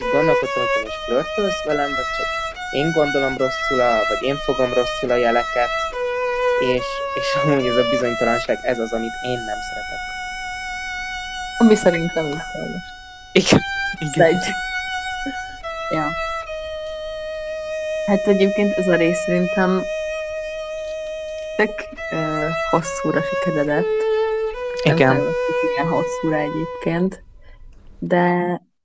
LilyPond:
\new Staff \with { instrumentName = "violin" } { \time 4/4 \tempo 4 = 71 b'8 cis''8 dis''4 e''4 fis''4 | e''4 dis''4 e''4 b'4 | cis''4 d''8 e''8 fis''2~ | fis''1 |
g''8 fis''2 e''4 dis''8~ | dis''1~ | dis''2 e''4 cis''4 | a'4 b'2. | }